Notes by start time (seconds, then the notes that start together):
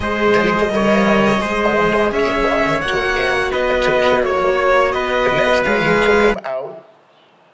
0.00 G#3 G#4 C5 D#5
0.69 G3 A#4 C#5
1.38 G#3 G#4 C5
2.11 C#4 C#5 E5
2.81 A#3 F#4 F#5
3.51 B3 B4 D#5
4.23 A#3 C#5
4.92 B3 B4 D#5
5.63 G#3 G#4 F5